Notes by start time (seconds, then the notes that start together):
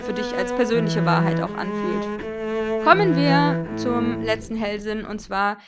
0.00 B3
0.73 E3
1.46 G#3
2.21 A3
2.91 E3
3.67 A2